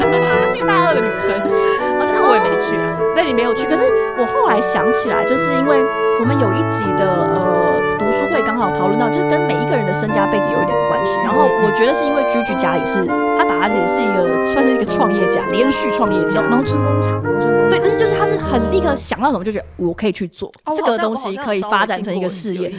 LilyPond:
<<
  \new Staff \with { instrumentName = "trumpet" } { \time 4/4 \tempo 4 = 101 e''4 b'4. cis''8 d''4~ | d''4 cis''2~ cis''8 d''8~ | d''8 e''4 cis''4 a'4.~ | a'8 d''4 e''4 fis''4.~ |
fis''4 a''4 ais''4 a''4 | g''2 f''2 | dis''4 d''4 c''4 ais'4 | gis'4 ais'4 g'4 dis'4 | }
  \new Staff \with { instrumentName = "horn" } { \time 4/4 g'8 a'8 b'8 a'8 g'4 fis'4 | b'8 gis'8 a'2.~ | a'8 b'4 a'4 e'4 fis'8 | g'8 a'4 b'8 a'2~ |
a'4 d''2 c''8 f''8 | d''4 c''8 ais'8 a'4 g'4~ | g'4 f'4 dis'8 gis'4 g'8 | dis'4 f'4 dis'4 ais4 | }
  \new Staff \with { instrumentName = "trombone" } { \time 4/4 b4 e'2 d'4 | e'2 fis'8 g'8 fis'4~ | fis'8 e'2 cis'4 d'8~ | d'2 cis'8 d'4.~ |
d'4 f'2.~ | f'4 e'4 f'4 d'4 | c'8 ais8 gis8 ais8 c'16 cis'16 dis'4 cis'8 | c'4 ais2 g4 | }
  \new Staff \with { instrumentName = "tuba" } { \time 4/4 e8 fis8 e8 fis8 g8 a8 b8 a8 | gis8 e8 a8 b8 c'8 a4 fis8 | a8 gis8 e8 a4 a,4 d8 | e8 fis4 g8 a8 d4.~ |
d4 d'4 ais8 g8 a4 | ais4 c'4 d'4 b4 | c'4 f8 g8 gis4 dis4 | gis,4 d4 dis4 dis,4 | }
>>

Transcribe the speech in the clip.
是一个大二的女生，我也没去啊。那你没有去，可是我后来想起来，就是因为我们有一集的呃读书会，刚好讨论到，就是跟每一个人的身家背景有一点关系。然后我觉得是因为 Gigi 家里是，他把他自己是一个算是一个创业家，连续创业家，农村工厂，农村工厂。对，但是就是他是很立刻想到什么就觉得我可以去做这个东西，可以发展成一个事业。